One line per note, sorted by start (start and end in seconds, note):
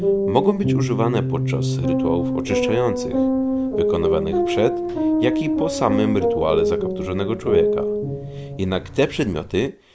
0.00 0.62 G3
0.63 1.82 C3
1.82 2.44 C4
2.49 3.11 B3
3.11 3.71 C4
3.71 4.00 G#3
4.00 4.31 G3
4.32 4.94 F4
4.95 5.56 D#4
5.56 5.87 C#4
5.87 6.18 C4
6.20 6.48 A#3
6.48 6.79 G#3
6.79 7.41 F#3
7.45 8.02 G#3
8.02 8.64 C#3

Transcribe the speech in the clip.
mogą być używane podczas rytuałów oczyszczających, wykonywanych przed, jak i po samym rytuale zakapturzonego człowieka. Jednak te przedmioty